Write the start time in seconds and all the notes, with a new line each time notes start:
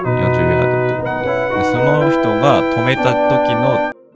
0.00 B2 D#4 F#4 B4
0.98 B3 B4
1.04 F#5
1.24 C#4 E4
1.50 D#4 F#4
1.73 B3 D#4
1.99 E4 G5
2.95 B3 D4 D5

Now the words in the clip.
40ヤードのところで。で、その人が止めた時の